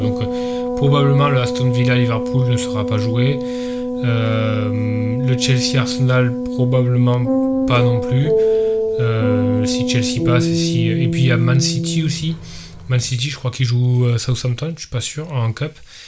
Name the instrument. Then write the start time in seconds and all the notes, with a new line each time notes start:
tuba
0.00 B3
7.24 C4
7.75 B3
8.24 A3
9.19 B3
10.16 E3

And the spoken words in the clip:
Donc probablement le Aston Villa Liverpool ne sera pas joué. le Chelsea Arsenal probablement pas non plus. Si Chelsea passe et, puis il y a Man City aussi. Man City, je crois qu'il joue euh, Southampton, je suis pas sûr, en Cup.